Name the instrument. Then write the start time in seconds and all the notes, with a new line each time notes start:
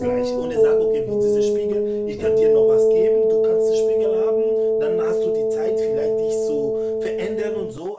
tuba
0.00 B3
0.54 A3
1.06 G#3
2.20 A3